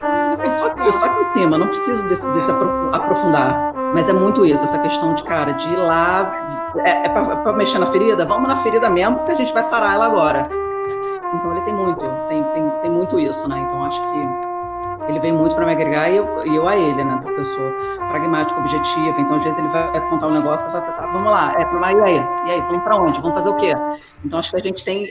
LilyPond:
\new Staff \with { instrumentName = "trombone" } { \time 4/4 \tempo 4 = 80 d'8 dis'8 f'4 g'4 c'4 | d'4 c'4 d'4 e'4~ | e'4 d'4 c'4 f'4 | dis'4 d'4 g'4 f'4 |
dis'2 f'2 | dis'2 f'4 g'4 | f'2. e'4 | f'2. d'4 | }